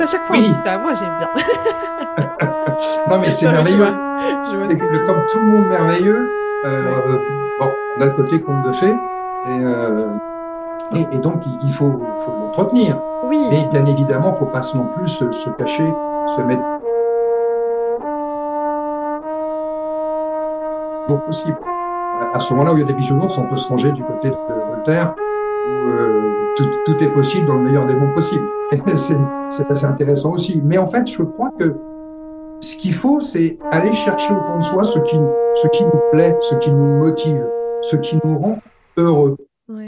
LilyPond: \new Staff \with { instrumentName = "trombone" } { \time 4/4 \tempo 4 = 50 e'2 dis'4 cis'4 | a'4 gis'2 fis'4 | e'2 dis'2~ | dis'4 d'4 ais4 d'4 |
dis'2 f'4 fis'4 | dis'4 gis'2. | cis'4 dis'2. | d'4 ais2. | }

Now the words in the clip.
À chaque fois, on dit ça. Moi, j'aime bien. non, mais c'est merveilleux. comme tout le monde merveilleux, euh, bon, on a le côté conte de fées. Et, euh, et, donc, il faut, faut l'entretenir. Oui. Mais bien évidemment, il ne faut pas non plus se, cacher, se mettre possible. À ce moment-là où il y a des bisounours, on peut se ranger du côté de Voltaire où tout, est possible dans le meilleur des mondes possibles. c'est assez intéressant aussi. Mais en fait, je crois que ce qu'il faut, c'est aller chercher au fond de soi ce qui, ce qui nous plaît, ce qui nous motive, ce qui nous rend heureux.